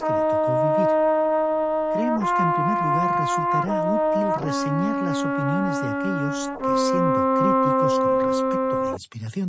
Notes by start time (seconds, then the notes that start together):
0.00 D#4
2.21 F4
3.67 D#4
4.41 C#4
6.59 C4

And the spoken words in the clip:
que le tocó vivir. Creemos que en primer lugar resultará útil reseñar las opiniones de aquellos que, siendo críticos con respecto a la inspiración